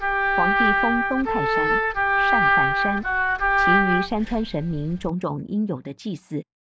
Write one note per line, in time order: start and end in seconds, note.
0.00 1.23 G4
1.25 1.94 A4
1.94 3.00 G4
3.03 3.39 F#4
3.39 4.09 G4